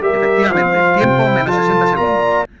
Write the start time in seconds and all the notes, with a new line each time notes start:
0.00 G3 G4 A#4 E5
0.49 F3 C4 C5 F5
0.74 F4
1.00 C3 G5
1.23 E4
1.45 F3 F4 A4 A5
1.96 A#3 D5 A#5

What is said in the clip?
Efectivamente, tiempo menos 60 segundos.